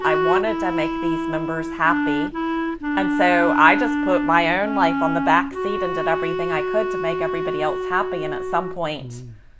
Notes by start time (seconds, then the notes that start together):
0.00 F#4
0.43 E4
1.84 D4
2.31 E4
2.80 D4
4.60 C#4
5.51 F#4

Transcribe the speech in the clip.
I wanted to make these members happy and so i just put my own life on the back seat and did everything i could to make everybody else happy and at some point mm.